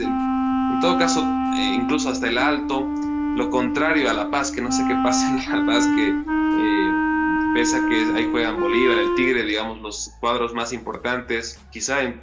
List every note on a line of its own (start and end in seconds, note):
0.00 2.33 C4
2.33 4.65 D4
4.65 5.43 C4
5.46 6.23 D4
6.23 8.53 D#4
8.53 9.31 F4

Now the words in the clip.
En, todo caso, eh, incluso hasta el Alto, lo contrario a La Paz, que no sé qué pasa en La Paz, que eh, pese a que ahí juegan Bolívar, el Tigre, digamos, los cuadros más importantes, quizá en